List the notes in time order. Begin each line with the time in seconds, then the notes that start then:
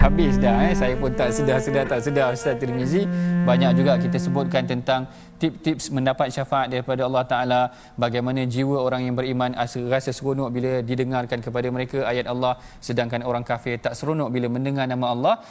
0.00 G3
0.93 A3
1.87 A#3
2.82 F3
4.67 A#3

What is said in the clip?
Habis dah eh? Saya pun tak sedar-sedar tak sedar Ustaz Tirmizi. Banyak juga kita sebutkan tentang tips-tips mendapat syafaat daripada Allah Taala. Bagaimana jiwa orang yang beriman rasa seronok bila didengarkan kepada mereka ayat Allah. Sedangkan orang kafir tak seronok bila mendengar nama Allah.